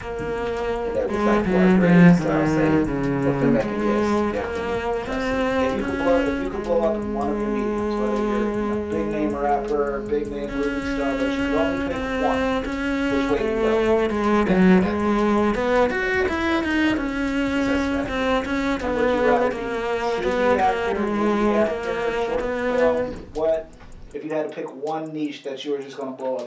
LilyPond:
\new Staff \with { instrumentName = "cello" } { \time 4/4 \tempo 4 = 83 ais4. gis8 fis8 f8 dis4 | cis4 gis4 ais4 c'4 | cis'4 gis2.~ | gis2~ gis8 cis'4.~ |
cis'8 c'4 cis'4 a4 gis8 | fis8 gis4 b8 fis'8 e'8 dis'8 cis'8~ | cis'4 c'8 cis'8 b4 ais4 | b8 ais8 gis4 ais4 b4 | }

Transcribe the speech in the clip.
mm-hmm. and that was like for our grades. So I'll say for filmmaking, yes, definitely Tri-C. If you could blow, if you could blow up in one of your mediums, whether you're you know big name rapper, big name movie star, but you could only pick one, which way do you go? Definitely acting. Yeah, famous actor or successful actor. And would you rather be TV actor, movie actor, short film? What? If you had to pick one niche that you were just going to blow up.